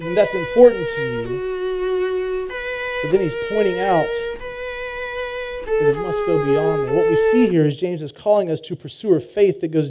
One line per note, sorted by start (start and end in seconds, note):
0.01 0.63 B4
0.63 1.25 A#4
1.25 2.49 F#4
2.49 3.12 B4
3.14 4.39 A#4
4.39 5.64 B4
5.66 5.95 A4
5.95 6.87 G#4
6.87 7.50 A4